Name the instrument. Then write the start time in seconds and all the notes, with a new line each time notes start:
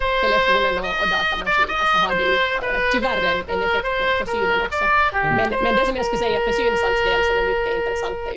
oboe
0.00 C5
0.82 D#5
1.45 D5
1.68 D#5
2.09 C5
2.61 B4
3.01 C5
3.48 A#4
3.83 C5
4.26 A#4
4.71 D5
5.12 G4
5.50 C5
5.96 A#4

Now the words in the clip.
telefonen och, och datamaskiner så har det ju uh, tyvärr en, en effekt på, på synen också. Mm. Men, men det som jag skulle säga för Synsams del som är mycket intressant är